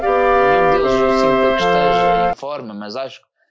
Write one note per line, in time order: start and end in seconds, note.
0.00 0.81 B3
0.00 1.56 G4
0.00 0.78 D5
0.00 0.77 F5
0.81 1.58 C4
0.81 2.33 C5
0.81 1.59 E5
1.57 2.33 F3
1.57 2.33 A4
1.57 2.33 F5